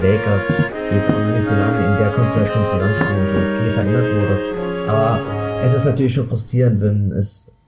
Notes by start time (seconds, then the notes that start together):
0.00 A#3 F4 A#4 C#5
0.71 C4 D#4 G#4 D#5
1.42 C#4 F5
1.77 C#4
2.10 G#3 D#5
2.48 C4
2.80 F4 C#5
3.14 G3 D#4 A#4
3.85 G#3 G#4 C5
4.21 F#3
4.53 F3 C#4 C#5
4.90 C#3
5.26 G#2 D#5